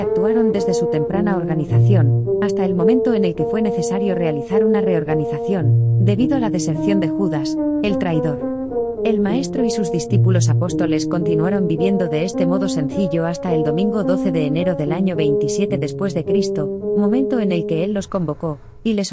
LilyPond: \new Staff \with { instrumentName = "tuba" } { \time 4/4 \tempo 4 = 107 a4 ais4 f4 ais,4 | g4 a4 ais2 | a4 ais4 ais,4 dis4 | dis'4. d'8 c'8 b8 c'8 ais8 |
gis8 f8 ais4 ais,4 dis4 | gis4 ais4 c'4 cis'4 | ais4 c'4 cis'8 f8 gis4 | cis4 g4 gis2 | }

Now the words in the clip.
actuaron desde su temprana organización, hasta el momento en el que fue necesario realizar una reorganización, debido a la deserción de Judas, el traidor. El maestro y sus discípulos apóstoles continuaron viviendo de este modo sencillo hasta el domingo 12 de enero del año 27 después de Cristo, momento en el que él los convocó, y les